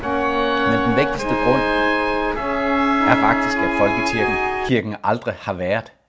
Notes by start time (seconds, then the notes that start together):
0.00 A#3 C#4 C#5 F#5
1.17 G#3 D#4 C5 G#5
2.34 C#4 G#4 E5
2.97 D#4
3.53 E4 G#5
4.13 D#4 F#4